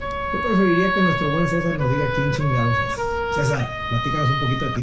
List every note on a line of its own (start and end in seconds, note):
0.00 1.79 C#5
1.79 2.39 B4
2.39 2.97 C#5
2.97 3.57 A#4
3.58 4.78 D#5